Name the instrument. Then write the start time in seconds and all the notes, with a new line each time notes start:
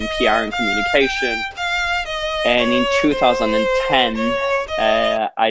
violin
0.00 D#5
0.51 F5
1.00 G5
1.56 F5
2.05 D#5
2.57 C#5
3.10 C5
4.15 C#5
4.68 D#5